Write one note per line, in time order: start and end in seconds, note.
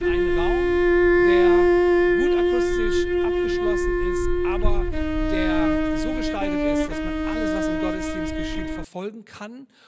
0.00 4.91 F4
4.91 6.38 D#4
6.39 6.88 D4
6.90 8.84 D#4